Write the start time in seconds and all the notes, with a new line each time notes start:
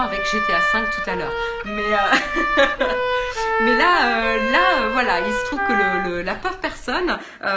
0.00 D5
1.07 A#4
1.65 D#5
2.19 D5
2.78 B4
3.35 A4
3.91 G4
4.21 C5
5.02 B4
5.55 G4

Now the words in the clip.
avec GTA 5 tout à l'heure. Mais, euh, mais là, euh, là, voilà, il se trouve que la pauvre personne